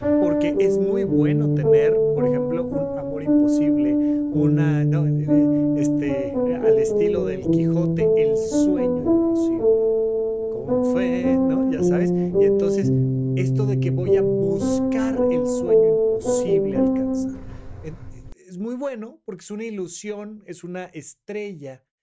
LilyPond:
\new Staff \with { instrumentName = "tuba" } { \time 4/4 \tempo 4 = 111 d'4 g4 d4 a4 | b4 cis'4 d'2 | d4.~ d16 d'4. cis'8 b16~ | b16 a8 gis8 fis8 e4 a4 d'16~ |
d'16 b8 e'4 a2 b16~ | b8. c'4 f4 g4 c16~ | c2 g4 c'4 | b4 a4 b8 g8 c'4 | }